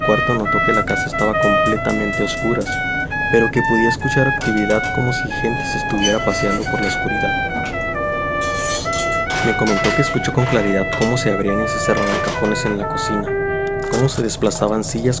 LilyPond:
\new Staff \with { instrumentName = "trumpet" } { \time 4/4 \tempo 4 = 136 dis''4 e''4 fis''8 e''8 dis''4 | e''2 fis''4 gis''4 | a''4 gis''4 fis''2 | gis''2 e''4 fis''4 |
g''4 fis''8 e''8 d''2 | e''4 fis''4 e''4 fis''8 e''8~ | e''2 d''2 | b'4 a'4 g'2 | }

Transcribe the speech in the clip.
cuarto notó que la casa estaba completamente a oscuras, pero que podía escuchar actividad como si gente se estuviera paseando por la oscuridad. Me comentó que escuchó con claridad cómo se abrían y se cerraban cajones en la cocina, cómo se desplazaban sillas